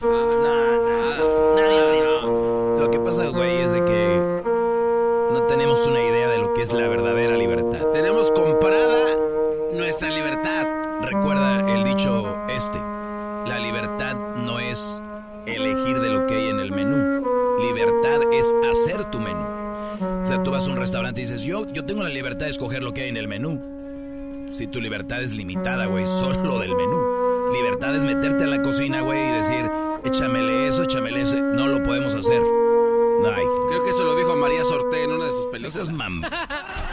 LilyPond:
\new Staff \with { instrumentName = "bassoon" } { \time 4/4 \tempo 4 = 54 ais4 dis4 ais,4 f4 | ais2 ais,4 dis4~ | dis4 dis'4 g4 gis4~ | gis2 c'4 cis'8 b8 |
ais4 gis4 fis4 cis'4~ | cis'2. fis4 | b4 cis'4 dis'4 c'4 | cis'4 ais4 b2 | }